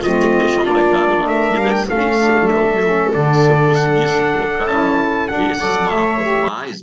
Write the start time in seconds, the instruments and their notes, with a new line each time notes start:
0.00 double bass A3, saxophone C4, viola F4, trumpet D#5
0.62 double bass A#3, saxophone D4, trumpet D5
1.26 double bass A3, viola A#4, trumpet E5
1.55 double bass G3, trumpet F5
1.69 trumpet G5
1.89 double bass A3, saxophone C#4, viola A4, trumpet F5
2.18 saxophone D4
2.47 trumpet E5
2.84 saxophone C#4
3.13 double bass D3, saxophone D4, trumpet D5
3.75 trumpet F#5
4.07 double bass D4
4.66 double bass C#4, saxophone E4, trumpet A5
5.28 saxophone D4, double bass D4, trumpet F#5
5.58 double bass F#3, saxophone A4, viola D5
5.88 double bass A3, viola C#5, trumpet E5
6.21 saxophone G4